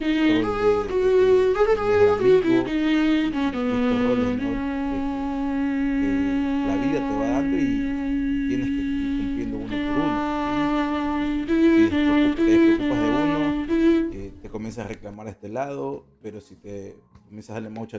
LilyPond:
\new Staff \with { instrumentName = "viola" } { \time 4/4 \tempo 4 = 136 dis'4 gis'4 fis'4. gis'16 a'16 | gis'4 fis'8 e'8 dis'4. cis'8 | b2 cis'2~ | cis'1~ |
cis'1~ | cis'2 d'2~ | d'2 e'4 d'4 | e'4 d'2 e'4 | }